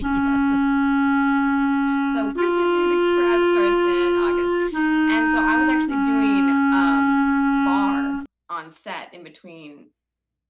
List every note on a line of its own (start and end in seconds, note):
0.02 2.35 C#4
2.35 4.70 F4
4.71 5.87 D#4
5.87 8.22 C#4